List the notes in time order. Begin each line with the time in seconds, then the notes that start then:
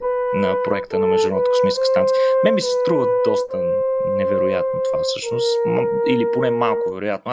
0.00 B4
0.91 A4
1.31 B4
1.74 C5
2.61 B4
3.49 C5
5.22 A#4